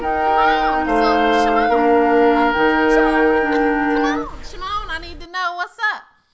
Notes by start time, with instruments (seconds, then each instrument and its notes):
0.00 bassoon D#4, clarinet D#4, oboe A#4, flute G5
0.85 bassoon A3, oboe C5, flute F5
1.68 bassoon A#3, clarinet D4, oboe A#4
2.52 bassoon D#3, clarinet D#4, flute G5
3.41 clarinet D4